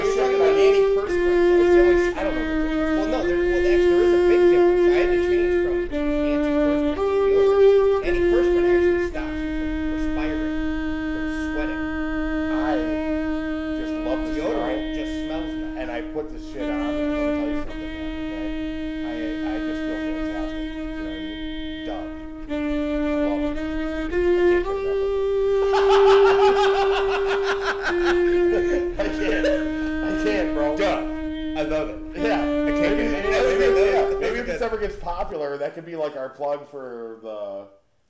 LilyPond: \new Staff \with { instrumentName = "viola" } { \time 4/4 \tempo 4 = 56 g'4 f'4 dis'4 f'4~ | f'4. d'4 g'4 f'8~ | f'8 dis'2.~ dis'8~ | dis'2.~ dis'8 d'8~ |
d'8 dis'2.~ dis'8~ | dis'4 d'4 dis'8 f'8 g'4~ | g'2 f'4 dis'4~ | dis'2 d'4 g'4 | }